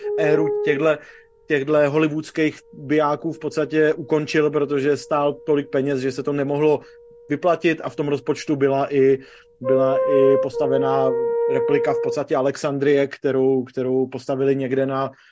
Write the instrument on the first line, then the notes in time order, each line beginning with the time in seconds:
horn
0.00 G#4
0.84 A#4
9.63 C5
10.52 A#4